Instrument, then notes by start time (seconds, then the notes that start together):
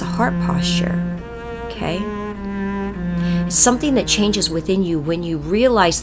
cello
0.00 F3
1.18 A#3
1.76 G#3
2.35 G3
2.94 F3
3.52 D#3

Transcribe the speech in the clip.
a heart posture. Okay? It's something that changes within you when you realize